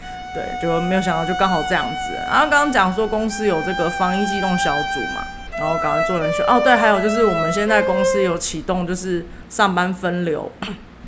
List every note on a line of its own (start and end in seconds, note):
0.00 3.29 F#5
3.29 5.48 G5
5.52 6.20 E5
6.20 6.93 D5
6.93 7.66 E5
7.66 8.39 C5